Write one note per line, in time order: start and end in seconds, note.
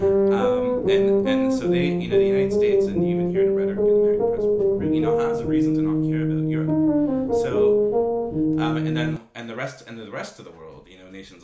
0.00 0.39 G3
0.39 0.81 B3
0.84 1.24 G3
1.24 1.62 C4
1.62 2.04 F3
2.10 2.50 G3
2.50 2.68 G#3
2.68 2.89 G3
2.95 3.33 F3
3.33 3.75 G3
3.76 4.18 G#3
4.19 4.36 A#3
4.36 4.57 G#3
4.58 4.79 G3
4.80 5.01 D#3
5.01 5.43 A#3
5.43 6.67 D#3
6.67 6.87 D#4
6.87 7.07 D4
7.07 7.28 C4
7.29 7.50 A#3
7.52 7.92 G#3
7.92 8.31 A#3
8.31 9.15 D#3